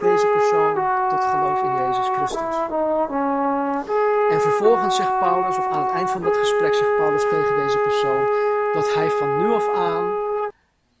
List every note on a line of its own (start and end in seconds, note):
0.00 0.75 G#4
0.75 2.31 F#4
2.33 2.70 E4
2.70 3.08 D#4
3.08 3.86 C#4
3.87 4.63 G#4
4.63 6.19 F#4
6.23 10.51 G#4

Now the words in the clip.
deze persoon tot geloof in Jezus Christus. En vervolgens zegt Paulus, of aan het eind van dat gesprek zegt Paulus tegen deze persoon, dat hij van nu af aan